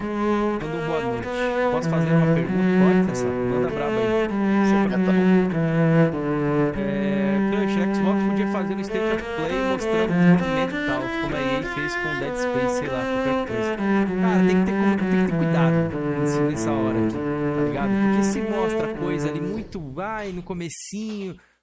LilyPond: \new Staff \with { instrumentName = "cello" } { \time 4/4 \tempo 4 = 98 gis4 ais4 b4 e4 | fis4 b,4 a4 g4 | fis4 e4 d4 g4~ | g2~ g8 a8 ais8 c'8 |
a8 f8 c'8 d'8 e'8 c'8 f'4 | b4 c'4 a8 g8 fis4 | g8 fis8 e4 d4 a,4 | d4 g4 a4 d4 | }